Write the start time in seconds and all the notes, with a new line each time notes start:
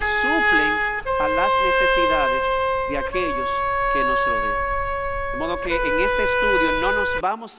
0.00 G#4
1.05 C5
3.11 C#5
5.69 B4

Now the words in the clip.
suplen a las necesidades de aquellos que nos rodean. De modo que en este estudio no nos vamos